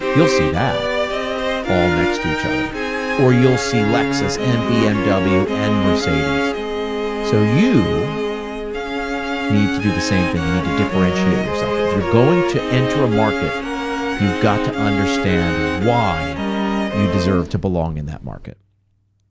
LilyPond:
<<
  \new Staff \with { instrumentName = "violin" } { \time 4/4 \tempo 4 = 110 c''4 d''4 dis''4 f''4 | g''4 gis''4 f''2 | dis''4 cis''4 dis''4 f''4 | dis''1 |
f''4. fis''8 gis''4 fis''8 f''8 | dis''2 cis''4 dis''4 | f''4 fis''2 f''4 | fis''4 f''4 dis''2 | }
  \new Staff \with { instrumentName = "violin" } { \time 4/4 g'4 d''4. c''8 ais'4~ | ais'4 gis'2.~ | gis'8 fis'8 f'8 cis'8 gis'2~ | gis'1~ |
gis'2. cis''4~ | cis''4 c''4 ais'4 gis'4~ | gis'4 ais'4 gis'2~ | gis'2 ais'4 c''4 | }
  \new Staff \with { instrumentName = "viola" } { \time 4/4 dis'4 g'2 f'4 | dis'2 cis'2 | c'4 cis'8 fis'8 c'4 cis'4 | c'1 |
cis'2 dis'4 cis'4 | ais'4 gis'4 f'4 dis'4 | cis'2 dis'4 cis'4 | dis'4 cis'2 c'4 | }
  \new Staff \with { instrumentName = "cello" } { \time 4/4 c'4 b4 c'4 d'4 | dis'4 c'4 cis'4 cis4 | gis4 ais4 gis4 cis'4 | gis1 |
cis'2 c'4 ais8 gis8 | fis4 gis4 ais4 c'4 | cis'4 ais4 c'4 cis'4 | c'4 cis'4 g4 a4 | }
>>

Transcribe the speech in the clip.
You'll see that all next to each other. Or you'll see Lexus and BMW and Mercedes. So you need to do the same thing. You need to differentiate yourself. If you're going to enter a market, you've got to understand why you deserve to belong in that market.